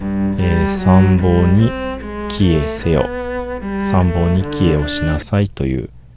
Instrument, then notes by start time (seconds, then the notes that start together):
cello
0.00 G2
0.39 G3
0.78 F#3
1.20 G3
1.60 C4
2.01 G#3
2.40 A3
2.82 B3
3.61 G3
4.01 A3
4.39 D3
4.79 D4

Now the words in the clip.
えー、参謀に帰依せよ」参謀に帰依をしなさいという